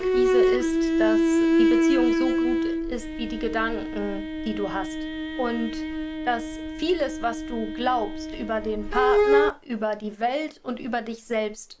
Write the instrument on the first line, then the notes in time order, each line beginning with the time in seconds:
viola
0.00 F#4
0.59 E4
2.96 D#4
8.92 G#4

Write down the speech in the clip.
Krise, ist, dass die Beziehung so gut ist wie die Gedanken, die du hast. Und dass vieles, was du glaubst über den Partner, über die Welt und über dich selbst,